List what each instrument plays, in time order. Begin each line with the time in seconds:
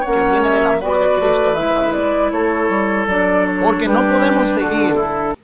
0.00 bassoon A#3, clarinet C#4, oboe C#5, flute F#5
0.42 flute E5
0.80 bassoon B3, clarinet F#4, oboe B4, flute D5
1.19 bassoon A3
1.54 bassoon G#3, clarinet E4, flute E5
1.92 flute D5
2.31 bassoon A3, oboe A4, flute C#5
2.69 bassoon G3
3.06 bassoon F#3, clarinet D4, flute D5
3.45 flute C#5
3.84 bassoon G3, oboe G4, flute B4
4.59 bassoon D3, oboe F#4, flute A4
4.95 oboe E4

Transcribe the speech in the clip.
que viene del amor de Cristo en nuestra vida. Porque no podemos seguir,